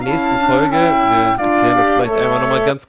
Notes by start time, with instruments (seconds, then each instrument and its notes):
0.00 bassoon C#4, oboe F5, flute A5
0.06 clarinet E4
0.38 clarinet D4
0.70 clarinet E4, oboe E5, flute G5
1.37 bassoon D4, clarinet F4, oboe D5, flute F5
1.72 clarinet G4
2.02 bassoon A3, clarinet A4, oboe C#5, flute E5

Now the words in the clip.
nächsten Folge, wir erklären das vielleicht einmal nochmal ganz